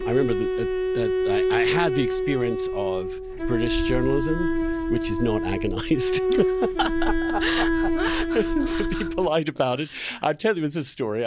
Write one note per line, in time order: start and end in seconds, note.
0.00 3.36 F#4
3.38 5.91 E4
5.91 6.74 F#4
6.74 9.28 E4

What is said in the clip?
I remember that uh, I, I had the experience of British journalism, which is not agonized. to be polite about it, I'll tell you this story.